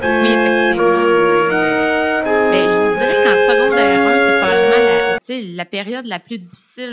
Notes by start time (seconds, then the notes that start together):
0.00 A3 F4 C5 G#5
0.74 A#3 A#4 C#5
1.46 D#4 F#5
2.20 C4 G#4 G#5
2.95 G#3 G#4 C5
3.69 C#4 C#5 F5
4.44 A#3 A#4 F#5